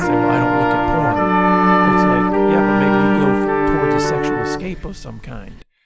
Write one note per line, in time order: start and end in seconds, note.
0.00 1.17 A#2
0.00 4.62 D4
0.00 1.15 F4
0.00 1.14 A#4
1.14 2.32 F#3
1.14 2.31 A4
1.14 2.30 D5
2.31 3.45 G3
2.31 4.03 G4
2.31 3.46 A#4
3.45 4.61 D3
3.45 4.61 A4
4.03 4.61 F#4